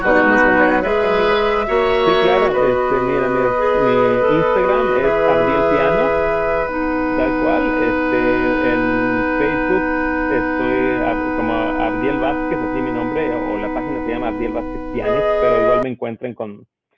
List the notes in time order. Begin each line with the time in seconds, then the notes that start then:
0.00 B2 D#4 F#4 B4
0.82 G#3 G#4 B4 E5
1.66 A#3 F#4 C#5
2.52 B3 B4 D#5
3.57 G#4
4.18 A4
4.60 F#4
5.00 E3 G#4 E5
6.66 B3 D#4 F#5
15.01 G#4 D#5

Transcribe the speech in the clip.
podemos volver a verte en vivo. Sí, claro. Este, mira, mi, Instagram es Abdiel Piano, tal cual. Este, en Facebook estoy como Abdiel Vázquez, así mi nombre, o la página se llama Abdiel Vázquez Pianist, pero igual me encuentran con,